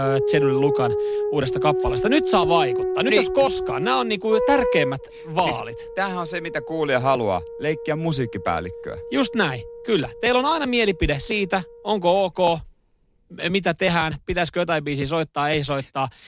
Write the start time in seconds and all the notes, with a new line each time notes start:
0.00 G#4
1.42 F#4
4.28 B4
4.98 A#4